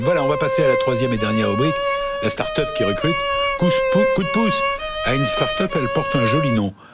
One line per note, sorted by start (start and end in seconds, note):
0.00 1.16 C5
1.16 2.36 C#5
2.40 3.00 D#5
3.00 3.59 C#5
3.59 4.19 C5
4.21 4.78 C#5
4.78 5.68 D#5
5.69 6.59 C#5